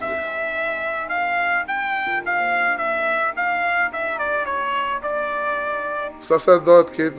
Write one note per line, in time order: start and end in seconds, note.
0.00 1.09 E5
1.09 1.65 F5
1.67 2.23 G5
2.25 2.77 F5
2.77 3.33 E5
3.36 3.92 F5
3.92 4.18 E5
4.18 4.45 D5
4.45 5.01 C#5
5.02 6.15 D5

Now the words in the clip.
vê. Sacerdote, que a gente